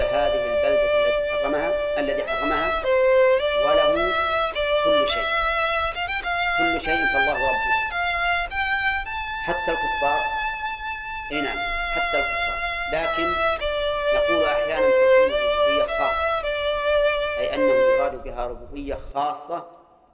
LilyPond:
\new Staff \with { instrumentName = "violin" } { \time 4/4 \tempo 4 = 106 d''1 | e''4 c''4 d''4 e''4 | d''4 e''4. f''16 g''16 f''4 | g''4 a''4 f''4 g''4 |
a''1 | f''2. e''4 | d''2 c''4 d''4 | e''4 d''2 c''4 | }